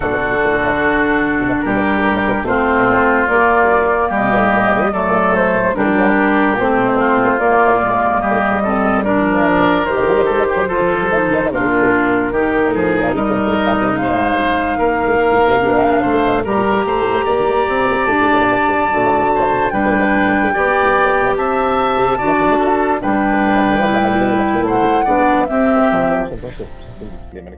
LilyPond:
<<
  \new Staff \with { instrumentName = "flute" } { \time 4/4 \tempo 4 = 73 a'2 ais'4 c''4 | d''4 dis''4 d''8 c''8 ais'4 | c''4 d''4 dis''4 d''4 | c''2 ais'2 |
dis''4 f''2. | ais''2 a''2 | g''2 a''2 | g''2 fis''4 e''4 | }
  \new Staff \with { instrumentName = "oboe" } { \time 4/4 fis'2 g'4 f'4~ | f'4 g'4 a'4 g'4~ | g'8 f'4. g'8 a'8 ais'4~ | ais'8 a'16 g'16 a'4 f'4 g'8 gis'8 |
ais'4 c''4 ais'4. c''8 | ais'8 c''8 d''2~ d''8 c''8 | b'4 d''4 e''4 d''8 a'8 | b'2 c''8 d''8 g'4 | }
  \new Staff \with { instrumentName = "clarinet" } { \time 4/4 d'2. c'4 | ais2 a4 d'4 | c'4 ais4. c'8 d'4 | g'4 f'8 dis'8 d'4 dis'4~ |
dis'2. d'4 | g'2. fis'4 | d'4 g'2 fis'4 | d'4 e'4. d'8 c'4 | }
  \new Staff \with { instrumentName = "bassoon" } { \time 4/4 d2 g4 a4 | ais4 g4 fis4 g4 | a4 ais8 gis8 g4. f8 | dis4 f4 ais,4 dis8 f8 |
g4 gis4 ais4. a8 | g8 a8 ais8 c'8 d'4 d4 | g4 b4 c'4 d'4 | g2 a8 b8 c'8 f8 | }
>>